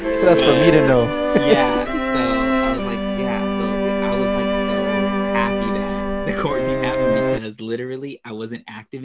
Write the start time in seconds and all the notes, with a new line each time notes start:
0.00 A3 E4 A4 C5
0.93 B3 D4 G4 D5
1.85 C4 E5
2.77 G3 B3 D5
6.46 C3 D#4 C5